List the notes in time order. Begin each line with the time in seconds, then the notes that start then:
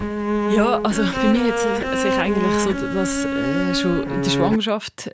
0.00 G#3
0.93 C#4
1.13 C4
1.35 A#3
1.82 C4
2.25 G#3
2.72 C#4
4.06 C#3